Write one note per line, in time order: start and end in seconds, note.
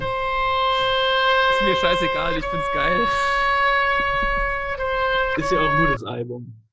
0.00 2.39 C5
2.41 4.78 C#5
4.78 5.38 C5
5.39 5.97 C#5